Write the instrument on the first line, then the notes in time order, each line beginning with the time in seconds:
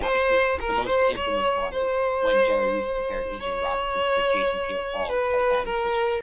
violin
0.02 C5
0.60 A#4
0.85 C5
1.16 C#5
1.71 C5
3.40 C#5
5.08 B4
5.65 A#4